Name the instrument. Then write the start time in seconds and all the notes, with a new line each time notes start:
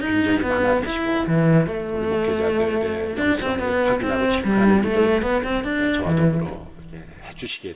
cello
0.00 D#4
0.42 B3
0.85 E4
1.27 E3
1.67 A3
3.17 D4
3.41 C4
3.59 B3
4.02 C4
4.44 G3
4.83 A3
5.22 B3
5.43 C4
5.64 D4
6.05 E3